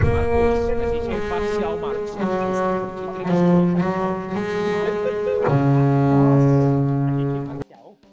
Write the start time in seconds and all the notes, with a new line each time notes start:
0.02 A#3
1.11 G#3
2.20 F#3
3.28 F3
3.80 F#3
4.34 G#3
5.47 C#3